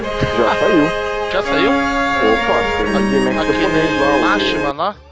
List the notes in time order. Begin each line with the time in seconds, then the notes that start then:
0.00 G#3 G#4 C5 D#5
1.43 C#4 C#5 F5
2.14 C4
2.35 A#3 A#4
2.62 G#3
2.85 G3 D#4 A#5
3.30 G#3 C5 G#5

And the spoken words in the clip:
Já saiu. Já saiu? Opa, tem o DJ Max japonês lá. O... Mashima lá?